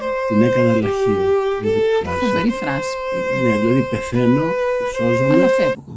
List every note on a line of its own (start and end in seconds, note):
0.00 0.81 C5
0.81 1.63 G4
1.63 2.04 A4
2.05 2.46 B4
2.48 4.13 C5
4.14 4.93 B4
4.93 5.75 C5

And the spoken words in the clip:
την έκανα λαχείο, μου είπε τη φράση. Φοβερή φράση που είπε. Ναι, δηλαδή πεθαίνω, σώζομαι, Αλλά φεύγω.